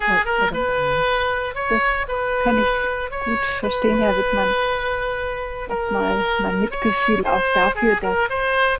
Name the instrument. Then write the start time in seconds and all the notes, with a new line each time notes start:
oboe
0.00 G#4
0.25 A#4
0.53 B4
1.54 C#5
2.07 B4
3.10 C#5
3.62 B4
5.69 A#4
6.71 C#5
7.24 C5
7.75 G#4
8.02 A#4
8.29 C5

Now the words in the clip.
Frau, Frau Dr. Amling. Das kann ich gut verstehen, Herr Wittmann. Erstmal mein Mitgefühl auch dafür, dass